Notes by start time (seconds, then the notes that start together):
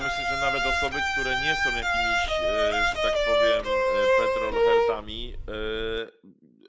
0.00 F5
0.91 G5
1.81 F5
2.27 D#5
2.71 F5
2.94 D#5
3.15 D5
3.64 C5
4.51 A#4